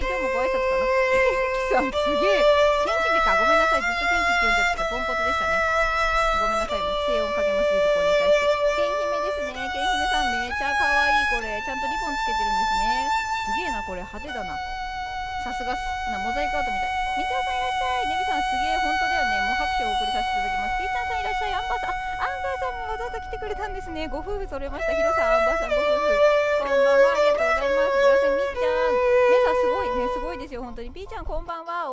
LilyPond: \new Staff \with { instrumentName = "violin" } { \time 4/4 \tempo 4 = 63 c''2 d''4 e''4 | f''4 e''2 d''4~ | d''2 fis''4 gis''4 | a''2. fis''4~ |
fis''1~ | fis''1~ | fis''2 e''4 d''4 | cis''8 d''16 e''16 cis''4 b'2 | }